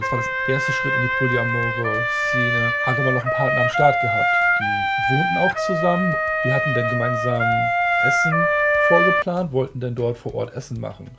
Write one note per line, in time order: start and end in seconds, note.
0.01 1.83 C5
1.83 3.22 D5
3.25 3.71 D#5
3.73 4.60 F5
4.60 5.53 G5
5.55 7.39 D#5
7.39 8.31 F5
8.31 9.22 D5